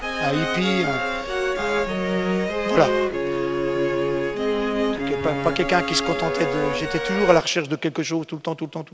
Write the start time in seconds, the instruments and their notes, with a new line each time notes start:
0.00 cello C4, viola G#4, violin D#5 G#5
0.33 violin F#5
0.61 cello C#4, violin C#5 F5
0.96 cello C4
1.23 cello A#3, viola F#4, violin F#5
1.55 cello G#3, viola G#4, violin F5
1.86 cello F#3, viola A#4, violin D#5
2.47 cello G#3, viola G#4, violin C5
2.81 viola F#4
3.10 cello C#3, viola F4, violin G#4 C#5
4.33 cello G#3, viola C4, violin D#5
4.97 cello C#3, viola C#4, violin F5
5.56 cello C#4, viola G#4, violin C#5
6.19 cello B3
6.79 cello A#3, viola A#4, violin F#5